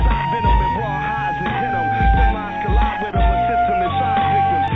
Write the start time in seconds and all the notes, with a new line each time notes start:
0.00 A#5
0.77 G#5
1.54 G5
2.33 G#5
3.12 F5
3.90 G5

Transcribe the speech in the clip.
side venom and raw highs and denim. Semis collide with them, a system that tries victims.